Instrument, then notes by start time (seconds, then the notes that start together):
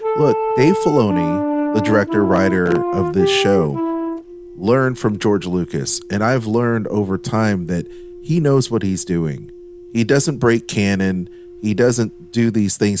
saxophone
0.00 A4
1.04 D4
2.05 E4
2.62 F4
3.13 G4
3.69 E4
4.19 F4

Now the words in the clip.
Look, Dave Filoni, the director, writer of this show, learned from George Lucas. And I've learned over time that he knows what he's doing. He doesn't break canon. He doesn't do these things.